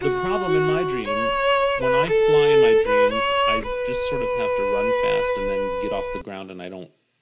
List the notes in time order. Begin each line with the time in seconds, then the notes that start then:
0.01 F#4
1.04 C#5
1.80 B4
2.08 A4
2.85 B4
3.09 C#5
3.63 B4